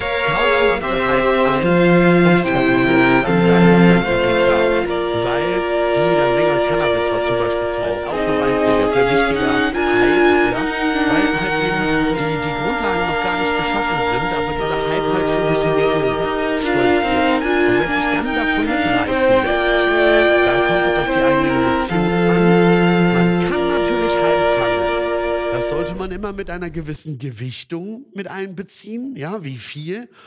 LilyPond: <<
  \new Staff \with { instrumentName = "violin" } { \time 4/4 \tempo 4 = 74 f''4 e''4 f''4 g''4 | f''2 d''2~ | d''2 dis''4 f''8 fis''8 | gis''4 fis''2 f''4~ |
f''2 dis''2~ | dis''8 f''4 gis''4 g''8 f''8 g''8~ | g''2. f''4~ | f''4 d''2. | }
  \new Staff \with { instrumentName = "violin" } { \time 4/4 cis''4 c''2~ c''8 ais'8 | a'4 c''4 ais'2~ | ais'2 gis'2 | ais'1~ |
ais'1~ | ais'2.~ ais'8 c''8 | d''2 c''8 ais'8 a'4~ | a'4 ais'2. | }
  \new Staff \with { instrumentName = "viola" } { \time 4/4 ais'8 gis'8 g'4 f'4 e'4 | c'4 f'2.~ | f'2 dis'4 cis'8 dis'8 | f'4 dis'8 d'8 dis'4 d'4~ |
d'2 g'2~ | g'8 f'8 dis'8 f'8 d'8 dis'4. | f'2 e'4 f'4~ | f'1 | }
  \new Staff \with { instrumentName = "cello" } { \time 4/4 ais4 c'4 f4 c4 | f4 a4 ais2~ | ais2 c'4 cis'4 | d'4 dis'4 dis4 ais4~ |
ais2 dis2 | dis'8 d'8 c'8 d'8 ais8 dis'8 d'8 c'8 | ais8 a8 ais4 c'4 f4~ | f4 ais2. | }
>>